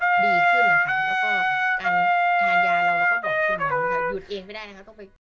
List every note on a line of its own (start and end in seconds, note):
0.00 0.87 F5
0.87 1.80 F#5
1.83 3.22 F5
3.22 3.57 D#5
3.59 3.70 C#5
3.70 4.16 B4